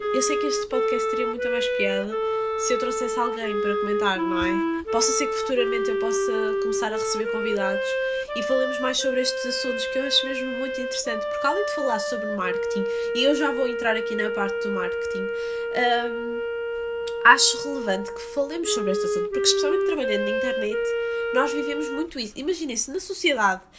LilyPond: \new Staff \with { instrumentName = "clarinet" } { \time 4/4 \tempo 4 = 87 gis'4 a'4 b'4 a'4~ | a'4 gis'4 e'4 a'4 | g'2 a'8 ais'8 c''4 | d''4 c''2. |
d''2 ais'2~ | ais'1~ | ais'2. gis'4 | g'4 c''4 ais'2 | }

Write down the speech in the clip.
Eu sei que este podcast teria muita mais piada se eu trouxesse alguém para comentar, não é? Possa ser que futuramente eu possa começar a receber convidados e falemos mais sobre estes assuntos que eu acho mesmo muito interessante, porque além de falar sobre marketing, e eu já vou entrar aqui na parte do marketing, um, acho relevante que falemos sobre este assunto, porque especialmente trabalhando na internet, nós vivemos muito isso. Imaginem se na sociedade